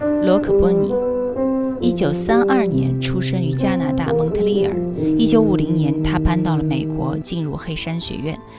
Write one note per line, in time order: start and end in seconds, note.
0.00 0.45 D4
0.46 0.89 G3
0.89 1.34 B3
1.35 1.80 C4
1.81 2.26 F3
2.27 2.71 G3
2.71 3.59 C3
3.59 4.04 C4
4.06 4.29 A#3
4.30 4.52 G#3
4.53 4.72 G3
4.72 4.94 F3
4.97 7.22 D#3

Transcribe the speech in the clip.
罗可波尼，一九三二年出生于加拿大蒙特利尔。一九五零年，他搬到了美国，进入黑山学院，